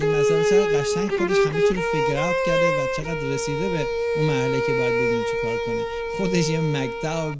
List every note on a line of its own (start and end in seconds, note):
0.00 1.08 G#4
1.09 1.18 G4
1.18 1.28 F4
1.28 1.50 G4
1.52 1.74 G#4
1.75 2.15 A#4
2.15 3.01 C5
3.03 7.34 A#4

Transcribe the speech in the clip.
این مسائل چقدر قشنگ خودش همه چی رو figure out کرده و چقدر رسیده به اون محله که باید بدونه چی کار کنه. خودش یه مکتب